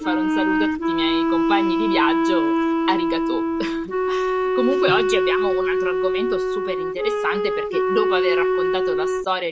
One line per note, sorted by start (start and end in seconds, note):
0.00 0.77 D#4
0.78 3.86 E4
3.87 6.95 F#4
6.95 7.70 G#4
7.70 9.24 F#4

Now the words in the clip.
fare un saluto a tutti i miei compagni di viaggio. Arigato. Comunque oggi abbiamo un altro argomento super interessante perché dopo aver raccontato la storia